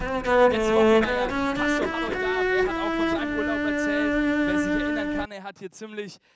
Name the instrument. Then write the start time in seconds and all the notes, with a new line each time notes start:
cello
0.00 C4
0.25 B3
0.51 A3
1.04 B3
1.29 C#4
1.56 D4
1.85 E4
2.13 F#4
2.66 E4
3.16 D4